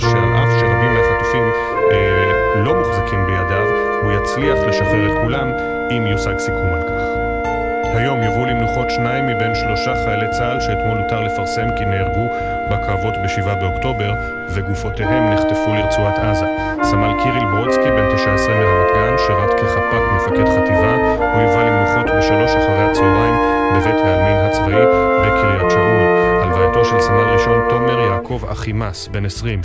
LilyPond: <<
  \new Staff \with { instrumentName = "trumpet" } { \time 4/4 \tempo 4 = 68 d''2 c''4 d''4~ | d''4 dis''4 f''2~ | f''1~ | f''1~ |
f''4 g''2 f''4 | dis''2 d''4 dis''4 | f''4 g''4 gis''4 g''4 | f''4 dis''4 d''2 | }
  \new Staff \with { instrumentName = "horn" } { \time 4/4 ais'2 c''4 ais'4~ | ais'1~ | ais'1~ | ais'1~ |
ais'1 | c''2~ c''8 ais'4 a'8 | ais'1 | c''4 a'4 ais'2 | }
  \new Staff \with { instrumentName = "trombone" } { \time 4/4 f'1~ | f'4 dis'4 d'2~ | d'1~ | d'1~ |
d'4 dis'2 f'4 | g'4 f'2 dis'4 | d'4 dis'4 f'4 dis'4 | c'4 f'2. | }
  \new Staff \with { instrumentName = "tuba" } { \time 4/4 ais,4 ais4 a4 ais4 | gis4 g8 dis8 ais2~ | ais1~ | ais1~ |
ais4 dis'2 d'4 | c'4 a4 ais4 c'4 | ais4 dis'4 d'4 dis'4 | a4 f4 ais2 | }
>>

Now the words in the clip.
שעל אף שרבים מהחטופים אה, לא מוחזקים בידיו, הוא יצליח לשחרר את כולם אם יושג סיכום על כך. היום יובאו למנוחות שניים מבין שלושה חיילי צה"ל שאתמול הותר לפרסם כי נהרגו בקרבות ב-7 באוקטובר וגופותיהם נחטפו לרצועת עזה. סמל קיריל ברודסקי, בן 19 מרמת גן, שירת כחפ"ק מפקד חטיבה, הוא יובא למנוחות בשלוש אחרי הצהריים בבית העלמין הצבאי בקריית שאול. הלווייתו של סמל ראשון תומר יעקב אחימס, בן 20,